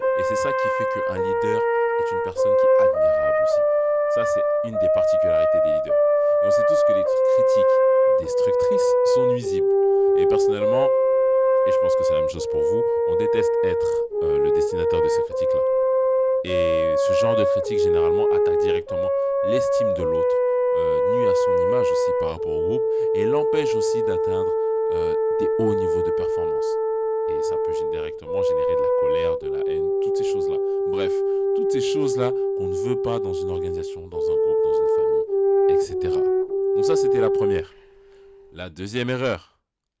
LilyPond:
\new Staff \with { instrumentName = "horn" } { \time 4/4 \tempo 4 = 51 c''4 ais'4 c''8 dis''8 d''4 | dis''4 d''4 c''4 b'4 | g'4 c''4. ais'4. | gis'8 ais'8 c''4 cis''4 gis'4 |
cis''4 b'2 a'4~ | a'1 | b'4 g'2.~ | g'4 a'4 g'8 fis'8 g'4 | }